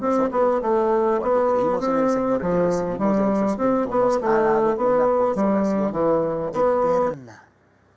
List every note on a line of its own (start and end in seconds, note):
0.00 0.30 C4
0.31 0.60 B3
0.61 1.21 A3
1.22 1.79 B3
1.79 2.39 C4
2.41 2.98 F3
2.98 3.57 G3
3.57 3.87 C4
3.90 4.20 B3
4.20 4.76 A3
4.76 5.35 B3
5.35 5.92 G3
5.92 6.51 E3
6.53 7.12 B3